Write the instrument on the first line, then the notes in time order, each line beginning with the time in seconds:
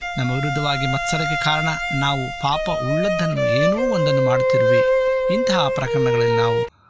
violin
0.01 F5
2.52 D#5
3.36 D5
3.77 C5
5.84 A#4